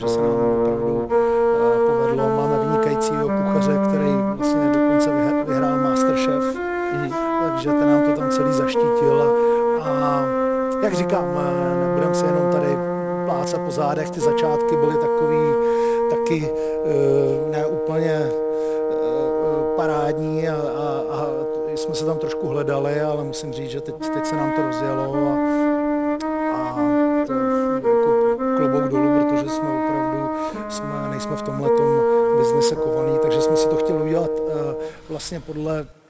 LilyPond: \new Staff \with { instrumentName = "bassoon" } { \time 4/4 \tempo 4 = 55 ais,4 ais4 a4 g4 | d'4 c'4 f'8 e'8 d'8 c'8 | ais4 c'4 f2~ | f4 ais2 dis4~ |
dis1~ | dis2 dis'4 d'4 | dis'8 d'8 c'8 ais8 c'8 d'8 dis'4 | gis4 ais4 dis2 | }